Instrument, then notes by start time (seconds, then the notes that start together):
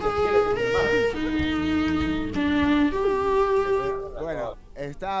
viola
0.00 G#4
0.56 A#4
1.14 D#4
2.34 D4
2.92 G4